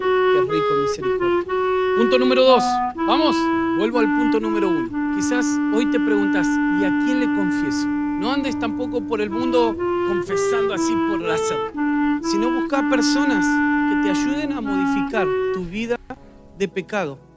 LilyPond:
\new Staff \with { instrumentName = "clarinet" } { \time 4/4 \tempo 4 = 123 fis'4 gis'4 fis'8 f'8 fis'4~ | fis'4 b4 e'2 | d'4 e'4 d'2~ | d'1~ |
d'2. e'4 | f'4 g'4 e'4 a'4 | d'4 e'4 d'2~ | d'2 cis'4 fis'4 | }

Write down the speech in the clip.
que es rico en misericordia. Punto número dos, vamos, vuelvo al punto número uno. Quizás hoy te preguntas, ¿y a quién le confieso? No andes tampoco por el mundo confesando así por hacerlo, sino busca personas que te ayuden a modificar tu vida de pecado